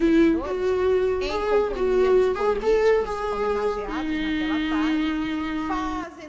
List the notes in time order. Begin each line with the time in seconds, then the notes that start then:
0.00 E4
0.45 F#4
1.29 G#4
1.76 F#4
2.35 G#4
2.62 A4
3.05 G#4
3.88 D#4